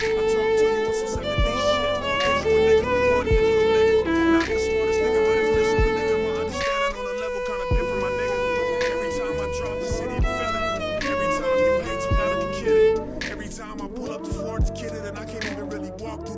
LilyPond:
\new Staff \with { instrumentName = "violin" } { \time 4/4 \tempo 4 = 147 a'2. d''4~ | d''4 cis''4 a'4 b'4 | a'2 e'4 a'4~ | a'1 |
cis''4 b'2.~ | b'1~ | b'4 e''4. dis''8 cis''4 | c''4 cis''2 a'4 | }